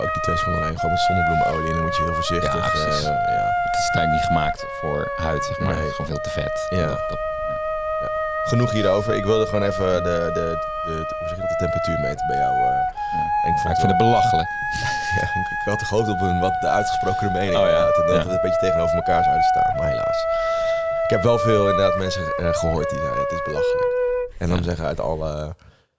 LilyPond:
\new Staff \with { instrumentName = "flute" } { \time 4/4 \tempo 4 = 79 dis''4 f''4 cis''4 dis''4 | f''2 cis''2 | dis''1~ | dis''2. e''4 |
fis''4 gis''4 fis''4 gis''4~ | gis''4 fis''2 d''4 | e''4 fis''4 e''2 | d''4 cis''8 d''16 e''16 cis''4 b'4 | }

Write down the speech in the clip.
Ook die twee seconden alleen gewoon met zonnebloemolie. En dan moet je heel voorzichtig. Ja, precies. eh, ja. Het is uiteindelijk niet gemaakt voor huid, zeg maar. Nee. Het is gewoon veel te vet. Ja. Dat, dat, ja. Genoeg hierover. Ik wilde gewoon even de, de, de, hoe zeg je dat, de temperatuur meten bij jou. eh. Ja. En ik vond Maar ik vind het belachelijk. ja, ik, ik had gehoopt op een wat uitgesproken mening Oh ja, inderdaad. En dat ja. we een beetje tegenover elkaar zouden staan. Maar helaas. Ik heb wel veel inderdaad mensen eh, gehoord die zeiden het is belachelijk. En dan Ja. zeggen uit alle